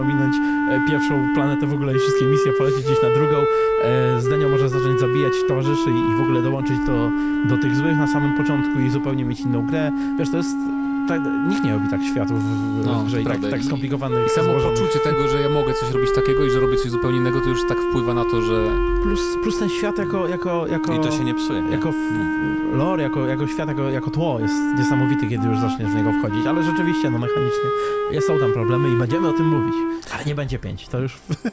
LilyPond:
\new Staff \with { instrumentName = "clarinet" } { \time 4/4 \tempo 4 = 64 d'2 g'4 a'4~ | a'8 g'8 fis'4 e'4 d'4~ | d'2 cis'2~ | cis'2. a'4~ |
a'4 g'4 f'2~ | f'2 dis'2~ | dis'2 d'4 c'8 d'8 | dis'4 gis'4 g'8 f'8 e'4 | }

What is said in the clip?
ominąć e, pierwszą planetę w ogóle i wszystkie misje, polecieć gdzieś na drugą, e, Zdenio może zacząć zabijać towarzyszy i w ogóle dołączyć do, do tych złych na samym początku i zupełnie mieć inną grę. Wiesz, to jest tak, nikt nie robi tak światów w, no, grze i tak, tak skomplikowanych, I, i samo złożonych. poczucie tego, że ja mogę coś robić takiego i że robię coś zupełnie innego, to już tak wpływa na to, że... Plus, plus ten świat jako, jako, jako... I to się nie psuje, nie? Jako no. lore, jako, jako świat, jako, jako tło jest niesamowity, kiedy już zaczniesz w niego wchodzić, ale rzeczywiście, no mechanicznie są tam problemy i będziemy o tym mówić. Ale nie będzie pięć, to już